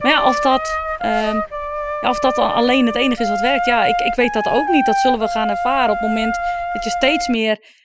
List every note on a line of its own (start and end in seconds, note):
0.00 0.48 D5
0.48 0.97 D#5
0.99 1.21 F5
1.21 1.46 D#5
1.50 3.16 D5
3.16 4.15 F5
4.18 4.67 G#5
4.67 5.16 G5
5.19 7.36 F5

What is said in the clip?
Maar ja, of dat, um, ja, of dat alleen het enige is wat werkt. Ja, ik, ik weet dat ook niet. Dat zullen we gaan ervaren op het moment dat je steeds meer